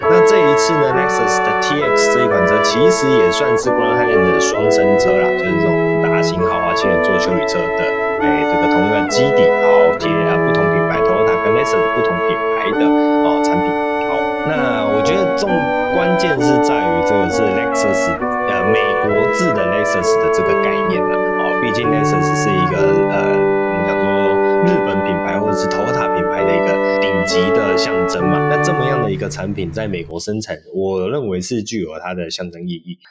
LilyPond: <<
  \new Staff \with { instrumentName = "trumpet" } { \time 4/4 \tempo 4 = 66 cis''4 d''4 e''8 d''8 cis''4 | d''4 e''2 cis''8 d''8 | e''4 fis''4 e''4 d''4 | cis''2 fis''2~ |
fis''4 g''4 fis''4. e''8 | d''4 e''8 d''8 cis''4 d''4 | cis''4 b'2. | a'4 e''2 d''4 | }
  \new Staff \with { instrumentName = "horn" } { \time 4/4 a'2 b'4 a'4 | fis'4 e'8 fis'8 gis'4 a'4~ | a'2 b'4 gis'4 | a'1 |
cis''4 b'4 a'8 b'8 cis''4 | b'2 a'2~ | a'4 g'2. | a'4 b'4 a'2 | }
  \new Staff \with { instrumentName = "trombone" } { \time 4/4 e'4 fis'4 e'2 | d'8 cis'8 b4 e'2~ | e'4 d'4 b4 e'4~ | e'2 d'2 |
cis'4 d'8 e'8 d'4 cis'4 | fis'4 e'2 d'4 | fis'4 d'2.~ | d'2 cis'4 fis'4 | }
  \new Staff \with { instrumentName = "tuba" } { \time 4/4 a4 fis4 gis4 a4 | b8 a8 gis8 fis8 e4 a8 b8 | cis'4 d'4 gis4 e4 | a2 d'4. cis'8 |
b8 ais8 b8 cis'8 d'4 ais4 | b8 a8 gis4 a8 g8 fis4 | d4 g2. | fis4 g4 a4 d4 | }
>>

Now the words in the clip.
那这一次呢，Lexus 的 TX 这一款车，其实也算是 Grand Highlander 的双生车啦，就是这种大型豪华七人座休旅车的。哎，这个同一个基底，好贴呃不同品牌，Toyota 跟 Lexus 不同品牌的 哦产品。好，那我觉得重关键是在于这个是 Lexus 呃美国制的 Lexus 的这个概念呐。哦，毕竟 Lexus 是一个呃我们讲说日本品牌或者是 Toyota 品牌的一个顶级的象征嘛。那这么样的一个产品在美国生产，我认为是具有它的象征意义。